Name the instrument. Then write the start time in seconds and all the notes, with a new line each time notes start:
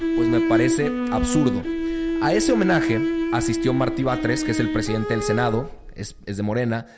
viola
0.00 E4
0.80 B3
1.64 E4
4.08 D#4
4.86 G#4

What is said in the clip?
pues me parece absurdo. A ese homenaje asistió Martí Batres, que es el presidente del Senado, es, de Morena,